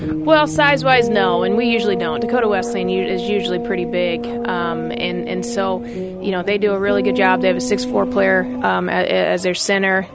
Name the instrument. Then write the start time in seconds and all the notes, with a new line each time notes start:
tuba
0.00 D#3
0.94 A#3
5.93 F#3
6.86 B3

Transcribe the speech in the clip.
Well, size wise, no, and we usually don't. Dakota Wesleyan is usually pretty big, um, and and so you know they do a really good job. They have a six-four player um, as their center.